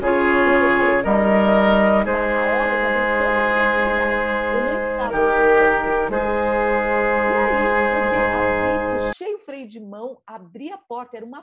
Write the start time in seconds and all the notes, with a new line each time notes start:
0.00 C#3 F4 G#4 C#5
1.02 G3 D#4 A#4 D#5
2.04 G#3 G#4 C5
5.08 D#3 G4 A#4
6.09 G#3 G#4 C5
8.12 G#2